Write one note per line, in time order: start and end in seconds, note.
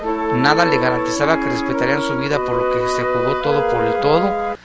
0.00 0.57 A3
0.00 2.29 E4
0.00 1.17 A4
0.00 2.32 C#5
0.60 1.15 B3
1.15 2.28 C#4
1.15 1.72 G#4
1.72 2.29 A#4
2.28 3.41 B3
2.28 3.42 F#4
2.28 4.55 B4
2.28 3.41 D#5
3.41 3.98 A#3
3.41 4.55 G#4
3.41 4.54 F5
3.98 4.55 G#3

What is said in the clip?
nada le garantizaba que respetarían su vida, por lo que se jugó todo por el todo.